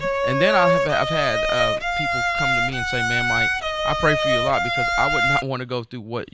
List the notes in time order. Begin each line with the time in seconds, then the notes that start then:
0.00 C#5
0.89 D#5
1.80 F5
2.72 F#5
3.61 D#5
4.53 F5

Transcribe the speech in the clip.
And then I have I've had uh, people come to me and say, man, Mike, I pray for you a lot because I would not want to go through what